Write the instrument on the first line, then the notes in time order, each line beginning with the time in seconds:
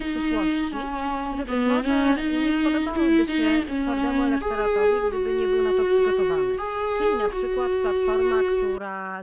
viola
0.00 D#4
0.72 C#4
1.47 B3
1.84 C#4
2.17 D#4
2.95 E4
3.27 D#4
3.68 C#4
4.41 G#4
5.11 F#4
6.58 G#4
7.32 F#4